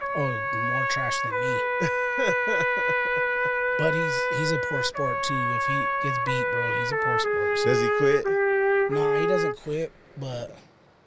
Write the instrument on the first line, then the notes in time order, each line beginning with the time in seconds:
trumpet
0.00 C#5
1.31 B4
4.94 C#5
6.26 B4
6.91 A4
7.24 G#4
8.24 G4
8.90 G#4